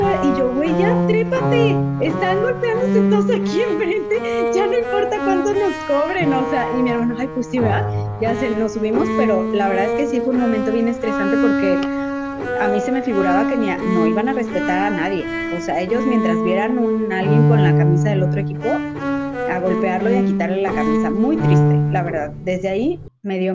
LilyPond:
\new Staff \with { instrumentName = "double bass" } { \time 4/4 \tempo 4 = 87 fis4 f4 cis4 fis4 | g4 gis4 ais4 b8 cis'8 | dis'4 dis2 gis,4 | gis4 a4 ais4 c'4 |
cis'2 b4 cis'4 | a4 d'4 e'4 a4~ | a4 d2 d'8 cis'8 | b8 a8 g4 a4 d4 | }